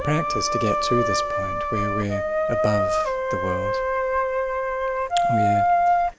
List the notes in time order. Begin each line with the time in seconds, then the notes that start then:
0.00 D5
2.08 D#5
3.05 C5
5.08 F5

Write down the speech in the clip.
practice to get to this point where we're above the world. We're